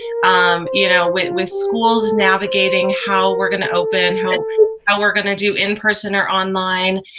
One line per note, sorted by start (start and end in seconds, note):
0.00 0.60 A#4
0.62 1.18 C5
1.18 1.48 F4
1.50 1.79 G4
1.79 2.39 A4
2.43 3.01 C5
3.01 3.61 A#4
3.61 4.81 A4